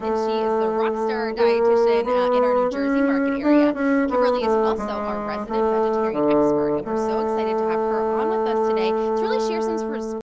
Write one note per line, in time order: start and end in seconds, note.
0.00 1.33 A3
1.37 2.04 A#3
2.04 2.71 B3
2.71 3.39 C#4
3.42 3.74 D4
3.74 4.08 C#4
4.09 4.40 B3
4.40 4.74 A3
4.77 5.45 G#3
5.49 6.12 A3
6.12 6.80 D3
6.85 10.21 A3